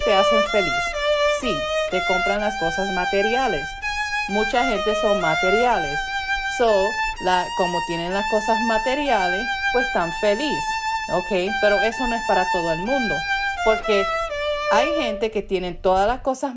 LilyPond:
\new Staff \with { instrumentName = "violin" } { \time 4/4 \tempo 4 = 126 d''4 f''4 d''4 dis''4 | f''4 g''2. | gis''4 g''8 f''8 dis''4 f''4 | g''2 a''4 ais''4~ |
ais''4 a''2 g''4~ | g''4 a''2. | g''4 a''2 g''4~ | g''8 f''8 e''4 d''2 | }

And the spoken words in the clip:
te hacen feliz. Sí, te compran las cosas materiales. Mucha gente son materiales. So, la, como tienen las cosas materiales, pues están feliz, ¿ok? Pero eso no es para todo el mundo, porque hay gente que tiene todas las cosas